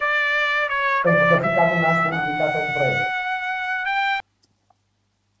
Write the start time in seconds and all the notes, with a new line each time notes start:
0.00 D5
0.68 C#5
1.05 D5
1.42 E5
2.11 F#5
3.85 G5